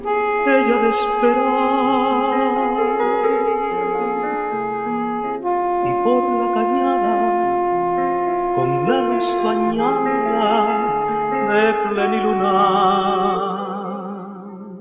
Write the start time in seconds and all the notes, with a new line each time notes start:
0.03 G#4
5.40 F4
9.75 G#4
11.93 F#4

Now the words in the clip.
ella de esperar. Y por la cañada, con la luz bañada de plenilunar.